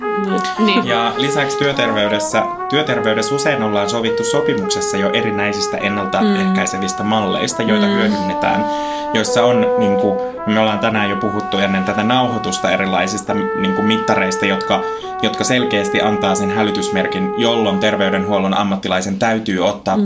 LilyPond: \new Staff \with { instrumentName = "trombone" } { \time 4/4 \tempo 4 = 104 gis'8 fis'8 f'8 g'8 gis'4 cis'8 dis'8 | f'8 fis'8 gis'2 ais'4 | gis'2 fis'2~ | fis'4 e'4 d'2 |
b2 e'4 fis'4~ | fis'2. a'4~ | a'2 fis'4 gis'4~ | gis'1 | }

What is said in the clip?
Niin. niin. Ja lisäksi työterveydessä, työterveydessä usein ollaan sovittu sopimuksessa jo erinäisistä ennaltaehkäisevistä malleista, joita mm. hyödynnetään, joissa on, niin kuin, me ollaan tänään jo puhuttu ennen tätä nauhoitusta erilaisista niin kuin mittareista, jotka, jotka selkeästi antaa sen hälytysmerkin, jolloin terveydenhuollon ammattilaisen täytyy ottaa mm.